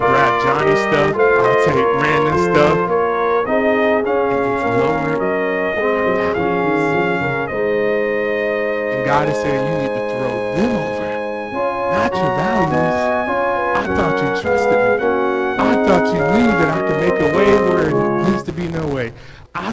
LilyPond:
<<
  \new Staff \with { instrumentName = "trumpet" } { \time 4/4 \tempo 4 = 104 d''4 dis''4 f''8 dis''8 cis''4 | c''4 cis''4 dis''4 f''4~ | f''4 dis''2 f''4~ | f''4 dis''2. |
gis''1~ | gis''4 ais''4 gis''2 | fis''4 f''4 fis''2 | f''4 dis''2 cis''4 | }
  \new Staff \with { instrumentName = "horn" } { \time 4/4 ais'2 c''4 ais'4 | a'4 ais'4 gis'2 | ais'2 gis'2~ | gis'8 ais'8 c''2.~ |
c''1 | cis''2 dis''4 cis''8 b'8 | ais'4 gis'4 fis'4 gis'4~ | gis'4 ais'4 gis'8 fis'8 f'4 | }
  \new Staff \with { instrumentName = "trombone" } { \time 4/4 f'4 g'4 f'2~ | f'2 dis'4 cis'4~ | cis'2 c'4 cis'4~ | cis'4 dis'2.~ |
dis'1 | f'4 fis'2 f'4 | cis'4 b4 cis'4 dis'4~ | dis'8 cis'4 c'16 ais16 c'4 gis4 | }
  \new Staff \with { instrumentName = "tuba" } { \time 4/4 ais4 g4 a4 ais4 | f4 ais4 c'4 cis'4 | ais4 fis4 gis8 fis8 f8 dis8 | f8 cis8 gis2.~ |
gis1 | cis'4 fis4 b4 cis'4 | fis4 gis4 ais4 c'4 | cis'4 fis4 gis4 cis4 | }
>>